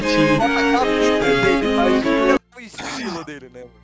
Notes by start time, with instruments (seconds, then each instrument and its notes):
0.00 cello G#3, viola D#4, violin C5 G#5
0.39 cello A#3, viola C#4, violin A#4 F#5
0.80 cello C4, viola D#4, violin G#4 D#5
1.20 cello C#4, viola C#4, violin F5
1.61 cello G#3, viola C4, violin D#5
1.81 violin F#4
2.02 cello A3, viola C#4, violin E4 C#5
2.19 violin F#4